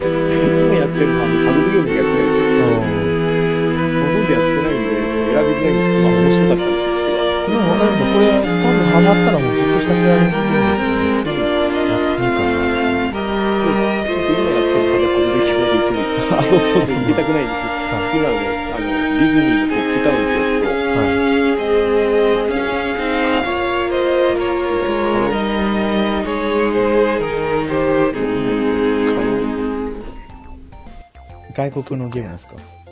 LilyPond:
<<
  \new Staff \with { instrumentName = "violin" } { \time 4/4 \tempo 4 = 64 e'4 g'4 a'4 gis'4 | b'4 c''2 d''4 | dis''4 f''4 g''2 | d''8 dis''8 f''4 dis''2 |
d''4 dis''4 f''2 | g''4 gis''4 f''4 dis''4 | f''4. dis''8 cis''4 dis''4 | cis''8 c''8 ais'8 c''8 gis'2 | }
  \new Staff \with { instrumentName = "violin" } { \time 4/4 b4 e'4 fis'4 e'4~ | e'2 a'4 ais'4~ | ais'4 gis'4 g'8 gis'8 ais'4 | f'2 ais'4 c''4~ |
c''8 ais'4 a'8 ais'2~ | ais'4 gis'2.~ | gis'4 cis''8 c''8 ais'2 | gis'4. g'8 dis'2 | }
  \new Staff \with { instrumentName = "viola" } { \time 4/4 g4 b4 c'4 b4~ | b4 a4 f'2 | ais8 c'8 d'4 dis'4 ais8 c'8 | d'4 c'4 g'4 f'4~ |
f'4 dis'4 d'2 | dis'2 cis'4 gis4 | cis'8 dis'8 f'2 dis'4~ | dis'2 c'2 | }
  \new Staff \with { instrumentName = "cello" } { \time 4/4 e2 dis4 e4~ | e4 a4 f4 ais4 | g4 f4 dis8 f8 g8 gis8 | ais4 a4 g4 a4 |
ais4 c'4 ais2 | dis'4 c'4 cis'4 c'4 | cis'8 c'8 ais4. gis8 g4 | gis4 dis4 gis2 | }
>>